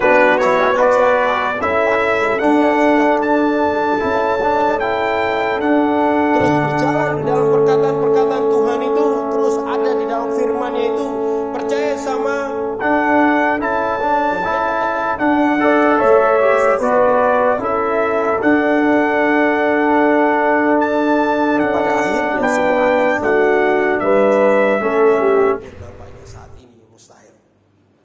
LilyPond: <<
  \new Staff \with { instrumentName = "trumpet" } { \time 4/4 \tempo 4 = 75 b'8 cis''8 d''4 e''4 fis''4 | a''2 g''4 fis''4~ | fis''4 e''2.~ | e''1 |
fis''4 a''2 fis''4 | e''4 d''4 e''4 fis''4~ | fis''2 a''4 fis''4 | g''4 fis''4 e''2 | }
  \new Staff \with { instrumentName = "horn" } { \time 4/4 fis'4 b'4 a'2~ | a'1~ | a'1~ | a'1~ |
a'2.~ a'8 d''8 | cis''4 b'4 a'2~ | a'1 | b'4 fis'4 b'4 a'8 g'8 | }
  \new Staff \with { instrumentName = "trombone" } { \time 4/4 d'8 e'8 fis'4 e'4 d'4~ | d'4 e'8 d'8 e'4 d'4~ | d'4 cis'2.~ | cis'1 |
d'4 e'8 d'8 e'4 d'8 a'8~ | a'8 g'8 fis'4 e'4 d'4~ | d'1~ | d'2. cis'4 | }
  \new Staff \with { instrumentName = "tuba" } { \time 4/4 b2 cis'4 d'4~ | d'4 cis'2 d'4 | d4 a2.~ | a1 |
d'4 cis'2 d'4 | a4 b4 cis'4 d'4~ | d'2. cis'4 | b4 a4 g4 a4 | }
>>